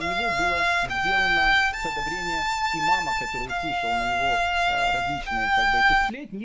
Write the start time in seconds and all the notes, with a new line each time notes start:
0.00 F5
0.89 G5
1.73 A5
3.49 F5
5.25 G5